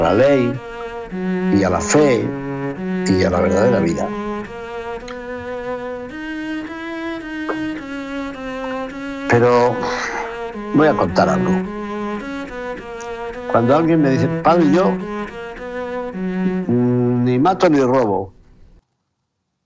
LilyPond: \new Staff \with { instrumentName = "cello" } { \time 4/4 \tempo 4 = 108 cis'4 ais4 fis4 gis4 | cis4 fis4 g4 gis4 | ais4 b2 dis'4 | e'4 dis'4 cis'4 c'4 |
cis'4 b4 ais4 gis4 | fis4 gis4 cis'8 b8 ais4 | b4 e4 fis4 gis8 ais8 | b4 fis4 b,2 | }